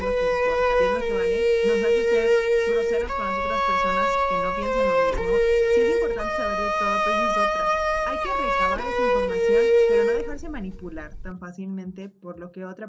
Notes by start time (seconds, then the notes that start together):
0.00 B4
1.00 A#4
3.08 C#5
4.62 C5
5.17 A#4
6.19 D#5
8.25 C#5
8.78 B4
9.28 A#4